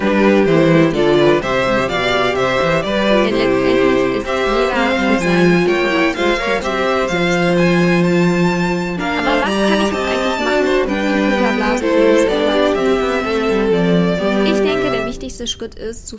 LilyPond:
<<
  \new Staff \with { instrumentName = "violin" } { \time 4/4 \tempo 4 = 127 b'4 c''4 d''4 e''4 | f''4 e''4 d''4 c''4~ | c''4 e''4 f''4 gis''4 | g''4 f''4 e''4 f''4 |
gis''4 a''2 f''4 | ais''4 a''2 g''4~ | g''4 c''4 d''4 e''4~ | e''4 d''2 e''4 | }
  \new Staff \with { instrumentName = "violin" } { \time 4/4 g'2 a'8 b'8 c''4 | d''4 c''4 b'4 g'4~ | g'4 c''2. | cis''4 c''8 cis''8 c''2~ |
c''2. ais'8 c''8 | d''4 dis''4 d''8 c''8 b'4~ | b'4 a'4. g'4. | a'2 g'2 | }
  \new Staff \with { instrumentName = "viola" } { \time 4/4 d'4 e'4 f'4 g'4~ | g'2~ g'8 f'8 e'4~ | e'4 g'4 c'4 f'4~ | f'8 e'8 f'8 ais'8 g'4 f'4~ |
f'2. d'4 | g'2 fis'4 d'4 | b4 e'4 d'4 c'4~ | c'2 b4 g4 | }
  \new Staff \with { instrumentName = "cello" } { \time 4/4 g4 e4 d4 c4 | b,4 c8 e8 g4 c4~ | c4 c'8 ais8 gis8 g8 f4 | ais4 gis8 ais8 c'4 f4~ |
f2. ais8 a8 | g4 c'4 d'4 g4~ | g4 a4 b4 c'8 b8 | a8 g8 f4 g4 c4 | }
>>